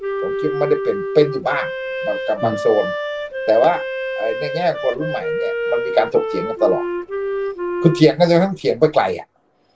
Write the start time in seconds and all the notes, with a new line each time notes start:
0.00 G4
1.43 C5
2.36 D5
3.31 C5
4.71 D5
4.98 C5
5.21 A#4
6.12 A4
6.57 F4
7.08 G4
7.54 F4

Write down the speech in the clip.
ผมคิดไม่ได้เป็นเป็นอยู่บ้างแบบกับบางโซนแต่ว่าในแง่คนรุ่นใหม่เนี่ยมันมีการถกเถียงกันตลอดคือเถียงกันจนทั้งเถียงไปไกลอะ